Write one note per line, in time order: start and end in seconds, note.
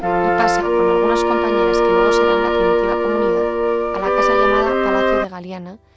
0.00 0.63 F3
0.00 4.01 F4
0.00 0.63 A4
0.00 0.61 F5
0.61 4.03 A#3
0.61 4.03 A#4
0.61 4.63 D5
4.01 4.64 B3
4.01 5.24 G4
4.01 4.64 D5
4.64 5.24 C4
4.64 5.24 C5
4.64 5.24 D#5